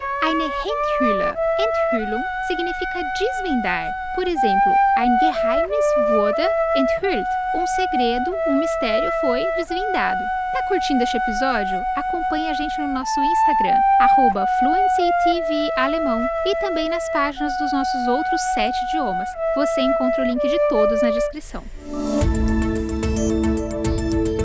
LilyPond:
\new Staff \with { instrumentName = "flute" } { \time 4/4 \tempo 4 = 90 cis''4 d''4 e''4 fis''4~ | fis''2~ fis''8 g''4 fis''8 | e''8 d''4 e''4 fis''4.~ | fis''8 e''2 fis''4.~ |
fis''2.~ fis''8 a''8~ | a''8 g''4 fis''4 f''8 e''4~ | e''2 fis''2~ | fis''4 e''4. d''4. | }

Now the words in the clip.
eine Enthülle. Enthüllung significa desvendar. Por exemplo, ein Geheimnis wurde enthüllt. Um segredo, um mistério foi desvendado. Tá curtindo este episódio? Acompanhe a gente no nosso Instagram, @fluencytvalemão e também nas páginas dos nossos outros sete idiomas. Você encontra o link de todos na descrição.